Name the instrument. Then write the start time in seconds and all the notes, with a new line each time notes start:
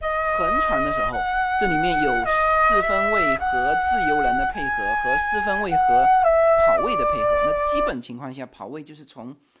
flute
0.01 D#5
1.12 F#5
2.25 D#5
2.81 E5
3.39 F#5
4.53 G#5
5.69 F#5
6.24 E5
6.77 D5